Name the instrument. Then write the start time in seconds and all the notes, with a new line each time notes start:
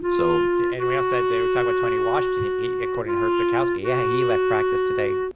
clarinet
0.00 F4
0.76 F#4
3.04 F4
3.81 F#4